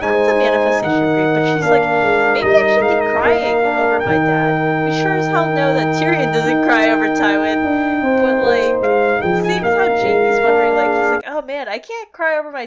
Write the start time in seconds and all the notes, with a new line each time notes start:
0.00 G#3 D#4 C5 G#5
0.82 D#3 A#4 F#5
1.59 A#3 D4 F5
2.02 G#3
2.42 G3 D#4 D#5
2.79 G#3 F5
3.00 D#5
3.22 A#3 F5
3.63 D4
3.99 D#4 G5
4.05 D#3
6.43 D#4
7.64 D4
8.01 C4 C5
8.42 A#3
8.80 G#3 F5
9.20 F3 G#4 G5
9.43 G#5
9.61 A#3 A#4 F5
10.03 G#3
10.42 A#3 D4
10.82 G#4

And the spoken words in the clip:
that's a manifestation of grief, but she's like, Maybe I should be crying over my dad. We sure as hell know that Tyrion doesn't cry over Tywin. But like same as how Jaime's wondering, like he's like, Oh man, I can't cry over my